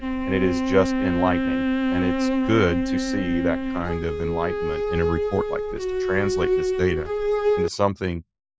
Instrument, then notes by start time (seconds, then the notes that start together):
viola
0.00 C4
3.85 G#4
5.77 F#4
7.05 G#4